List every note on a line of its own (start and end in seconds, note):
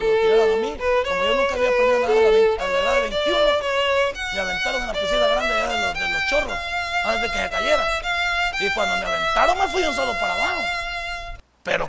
0.00 0.75 A4
0.79 1.04 B4
1.04 1.55 C#5
1.55 2.06 B4
2.06 2.58 A4
2.58 3.10 C#5
3.10 3.61 D5
3.61 4.13 C#5
4.14 4.92 F#5
4.94 5.40 D5
5.40 5.65 E5
5.69 5.94 F5
5.94 6.46 G5
6.48 7.50 F5
7.50 8.02 E5
8.02 8.52 F5
8.52 8.77 G5
8.77 9.03 F5
9.05 9.54 E5
9.54 11.35 F5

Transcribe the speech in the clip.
lo tiraron a mí? Como yo nunca había aprendido a nadar a la, edad de 21, me aventaron en la piscina grande allá de los, de los chorros, antes de que se cayera. Y cuando me aventaron me fui un solo para abajo. Pero